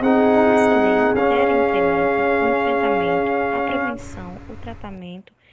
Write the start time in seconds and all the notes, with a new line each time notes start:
0.00 C4 D#4 G#4 F#5
1.14 C#4 F5